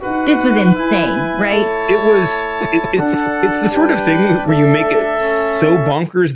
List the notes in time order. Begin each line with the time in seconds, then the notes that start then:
0.00 D#4 F#4 B4 F#5
0.74 E4 G#5
1.48 A3 C#5 A5
2.97 D4 A4 F#5
3.69 G3 B4 G5
4.46 A3 A4 E5
5.19 C#4